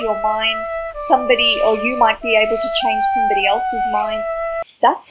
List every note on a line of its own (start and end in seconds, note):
0.00 0.93 E5
0.93 2.17 D5
2.21 2.79 E5
2.79 3.40 G5
3.40 4.02 F#5
4.02 4.63 E5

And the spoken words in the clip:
your mind somebody or you might be able to change somebody else's mind. That's